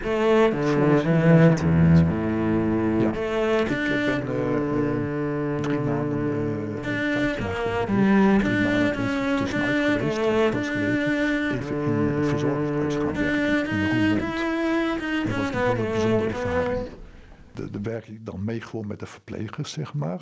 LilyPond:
\new Staff \with { instrumentName = "cello" } { \time 4/4 \tempo 4 = 114 a4 d4 e4 e,4 | a,2 a4 d'4 | d1~ | d4 d'4 ais4 g4 |
d'4 cis'4 d'4 a4 | d'2 d2~ | d4 d'4 dis'4 e'4~ | e'8 dis'8 cis'8 b8 a4 b4 | }